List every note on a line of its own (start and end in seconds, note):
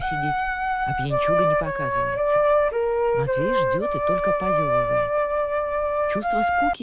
0.00 1.08 F#5
1.09 1.63 D5
1.64 2.16 C#5
2.16 2.70 D5
2.71 3.26 A#4
3.26 3.80 C5
3.80 6.22 D5
6.22 6.73 F5